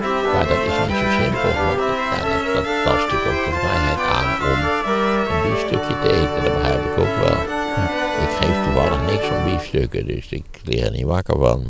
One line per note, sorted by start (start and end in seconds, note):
0.00 0.24 C4
0.00 0.22 E4
0.00 0.44 G4
0.00 0.68 E5
0.24 0.44 B3
0.24 0.46 D4
0.44 0.88 A3
0.44 0.66 C4
0.44 0.88 C5
0.66 0.88 D4
0.66 0.89 F5
0.88 1.32 G3
0.88 1.53 E4
0.88 1.33 B4
0.88 1.32 G5
1.33 1.56 A3
1.33 1.55 C5
1.33 1.78 F5
1.53 1.78 B3
1.53 1.75 D4
1.53 1.98 G4
1.78 2.21 C4
1.78 2.21 E4
1.78 2.63 E5
1.98 2.20 C5
2.21 2.65 C#4
2.21 2.44 A4
2.21 2.86 E5
2.44 2.66 A#4
2.63 3.09 D4
2.63 3.08 A4
2.63 3.07 F5
2.88 3.30 D5
3.08 3.54 E4
3.08 3.50 G4
3.08 3.53 G5
3.30 3.74 C5
3.50 4.15 F4
3.50 3.73 F4
3.50 3.97 A5
3.73 3.94 D4
3.73 3.96 F5
3.94 4.16 B3
3.94 4.20 D5
3.94 4.40 G5
4.19 4.41 C#4
4.19 4.39 E4
4.19 4.62 E5
4.39 4.84 D4
4.39 4.61 F4
4.39 4.83 F5
4.62 4.84 A4
4.62 5.26 D5
4.83 5.26 G3
4.83 5.28 A#4
4.83 5.49 E5
5.26 5.70 A3
5.26 5.49 A4
5.26 5.69 C#5
5.49 5.71 G4
5.49 7.03 D5
5.72 6.99 D3
5.72 7.03 F#4
5.72 7.87 A4
6.99 7.43 C#4
6.99 7.47 E4
6.99 7.47 E5
7.45 7.67 D4
7.45 8.79 D4
7.45 8.32 F#5
7.71 7.92 C#4
7.87 8.12 B3
7.87 8.75 B4
8.12 8.34 A3
8.32 8.98 E5
8.39 8.76 G3
8.75 9.19 A3
8.75 9.22 C#4
8.75 9.63 A4
9.01 9.67 D5
9.20 9.64 D3
9.20 9.65 F#4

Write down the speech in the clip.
Maar dat is niet zo simpel, want dat, ja, dat, dat tast natuurlijk ook de vrijheid aan om een biefstukje te eten. Dat begrijp ik ook wel. Ja. Ik geef toevallig niks om biefstukken, dus ik leer er niet wakker van.